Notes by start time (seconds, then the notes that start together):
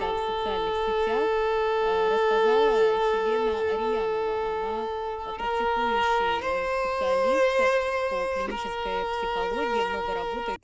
0.00 A4
5.38 A#4
6.41 C5
8.50 A#4